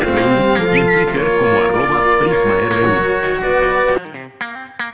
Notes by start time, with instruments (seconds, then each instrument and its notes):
0.00 double bass A3, cello C4, horn F4, oboe F5
0.32 double bass G3, horn G4
0.57 double bass F3, cello F4, horn A4
1.12 double bass A#3, horn A#4, oboe C#5
1.72 oboe D5
2.29 oboe C#5
2.83 double bass F#3, cello F#4
3.41 double bass B3, horn B4, oboe D5